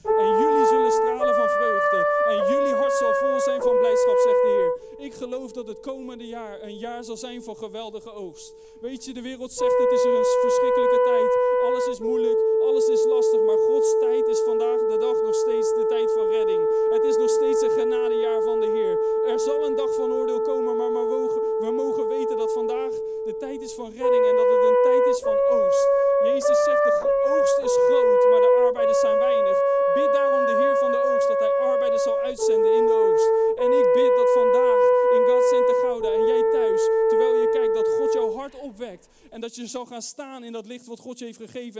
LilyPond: \new Staff \with { instrumentName = "horn" } { \time 4/4 \tempo 4 = 50 a'4 d''4 cis''4 b'4 | a'1 | b'2 a'2~ | a'1~ |
a'1 | b'4 cis''4 d''8 cis''8 b'4 | cis''2. a'4 | b'2 a'2 | }